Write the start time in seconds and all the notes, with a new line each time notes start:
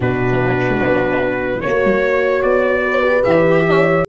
0.00 B2 D4 F#4 B4
0.81 B3
1.60 A#3 F#4 C#5
2.42 B3 D5
2.84 B4
3.24 E3 G4 E5
3.68 C#5